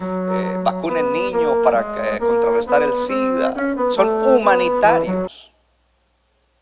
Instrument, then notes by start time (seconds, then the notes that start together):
bassoon
0.00 F#3
0.87 B3
1.32 A#3
1.73 G#3
2.19 A#3
2.66 B3
3.08 C4
3.55 C#4
3.76 B3
3.95 A3
4.42 B3
4.83 E3
5.05 F#3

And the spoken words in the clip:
eh, vacunen niños, para eh, contrarrestar el SIDA. Son humanitarios.